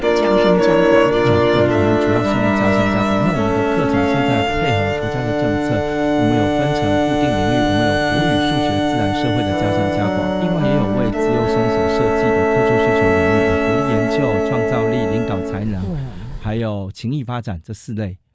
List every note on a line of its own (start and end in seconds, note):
0.00 1.67 A#3
0.00 3.34 D4
0.00 0.56 F4
0.00 0.58 D5
0.58 1.11 E4
0.58 1.11 C#5
1.11 2.22 F4
1.11 1.67 D5
1.67 2.22 A3
1.67 3.92 E5
2.22 3.33 G3
2.22 3.35 A#4
3.34 4.45 A3
3.34 4.45 C#4
3.34 15.57 A4
3.92 5.00 F5
4.45 9.45 D3
4.45 11.42 D4
5.00 11.12 F#5
9.49 10.00 E3
10.00 10.56 F#3
10.57 11.12 G3
11.12 15.57 A3
11.12 15.56 E5
11.44 15.60 C#4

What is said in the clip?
加深加广的教他们。对，我们主要是用加深加广。那我们的课程现在配合国家的政策，我们有分成固定领域，我们有国语、数学、自然、社会的加深加广，另外也有为资优生所设计的特殊需求领域，有独立研究、创造力、领导才能，还有情谊发展这四类。